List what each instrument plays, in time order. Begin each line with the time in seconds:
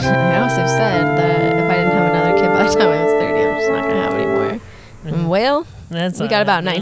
0.00 tuba C3, trombone E4, horn C5, trumpet G5
0.47 horn A#4
0.90 tuba D3, horn A4, trumpet F5
1.35 tuba E3
1.81 tuba F3, trombone D4
2.28 tuba G3
2.72 tuba A3, trumpet E5
3.63 trombone C#4
4.10 horn G4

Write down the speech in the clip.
I also said that if I didn't have another kid by the time I was 30, I'm just not going to have any more. Mhm. Well, That's we got about happening.